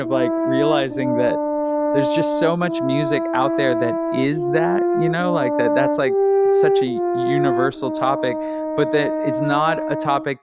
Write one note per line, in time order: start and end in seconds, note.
0.00 0.86 E4
0.89 2.58 D4
2.58 4.29 E4
4.31 5.17 F4
5.18 6.02 D4
6.02 6.86 G4
6.86 7.71 F4
7.72 10.29 D#4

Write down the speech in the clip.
of like realizing that there's just so much music out there that is that you know like that that's like such a universal topic but that it's not a topic